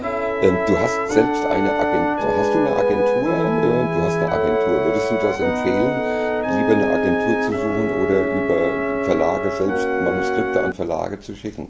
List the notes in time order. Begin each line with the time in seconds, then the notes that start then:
0.00 C#4 E4 A4 E5
1.09 D4 F#5
2.17 G#3 B4 G#5
2.72 B3
3.23 E3 E4 A4
3.77 G#4
4.27 A3 C#5 F#5
5.38 B3 D#4 B4
5.94 A4
6.42 C4 G#4 G#5
7.51 C#4 E5
9.67 A#3 F#4 F#5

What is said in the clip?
Ähm, du hast selbst eine Agentur. Hast du eine Agentur? Mhm. Äh, du hast eine Agentur. Würdest du das empfehlen, lieber eine Agentur zu suchen oder über Verlage selbst Manuskripte an Verlage zu schicken?